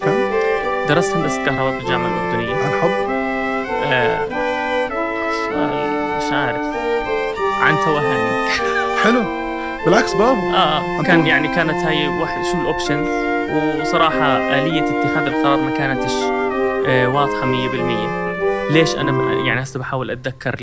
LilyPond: <<
  \new Staff \with { instrumentName = "trumpet" } { \time 4/4 \tempo 4 = 98 d''2 e''4 d''4~ | d''4 e''4 fis''4 g''4 | e''4 fis''2 g''4 | ais''4 a''4 g''2 |
a''2 g''4 a''4~ | a''4 f''4 g''8 f''8 dis''4 | f''4 g''4. f''8 dis''8 d''8 | c''4 d''2 c''4 | }
  \new Staff \with { instrumentName = "viola" } { \time 4/4 b'8 c''8 d''4. c''4. | b'4 c''2 b'4 | a'2. ais'8 c''8 | d''4 dis''4 d''4 c''4~ |
c''1~ | c''4 ais'2 c''4 | ais'2 g'2 | c''2 b'4 g'4 | }
  \new Staff \with { instrumentName = "saxophone" } { \time 4/4 g'2. a'4 | g'2 a'4 d'4 | e'4 d'2. | g'4 c'4 g'4 e'4 |
f'2 e'4 f'4~ | f'2 dis'8 f'8 g'4 | f'4 dis'4 d'4 c'8 d'8 | dis'4 gis'4 g'8 f'8 e'4 | }
  \new Staff \with { instrumentName = "tuba" } { \time 4/4 g8 a8 b8 g8 c'4 f4 | g4 c'4 b8 a8 b4 | cis'4 d'2 ais8 a8 | g4 a4 ais2 |
a8 g8 f4 c'4 f4 | f'4 d'4 dis'4 c'4 | d'4 dis'4 b4 c'8 ais8 | gis8 g8 f4 g4 c4 | }
>>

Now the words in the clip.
كان؟ درست هندسة كهرباء بالجامعة الأردنية عن حب؟ آه سؤال مش عارف عن توهان يمكن حلو بالعكس برافو آه أنت كان؟ يعني كانت هاي واحد شو ال options وصراحة آلية اتخاذ القرار ما كانتش آه واضحة 100% ليش أنا. يعني هسه بحاول أتذكر